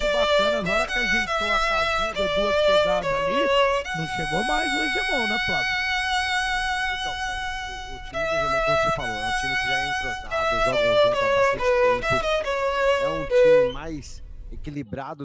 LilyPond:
\new Staff \with { instrumentName = "violin" } { \time 4/4 \tempo 4 = 140 d''4. e''8 fis''4 e''4~ | e''4 d''2 cis''4~ | cis''4 fis''2.~ | fis''1~ |
fis''2. e''4~ | e''4 fis''2. | e''4 d''4 cis''4 b'4 | e''8 dis''8 cis''2 b'4 | }